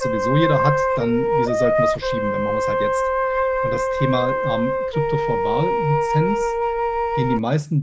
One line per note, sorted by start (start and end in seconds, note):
0.00 0.98 C5
0.99 1.46 A#4
1.46 1.95 D#5
2.01 4.93 C5
4.93 7.39 A#4